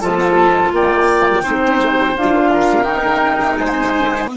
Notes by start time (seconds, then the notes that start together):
0.00 F3 F4 A4 A5
0.72 A#3 D5 G5
1.43 C4 D#4 C5
2.17 D4 F4 F5
2.53 A#4
2.83 D#4 G5
3.57 G#3 C5 G#5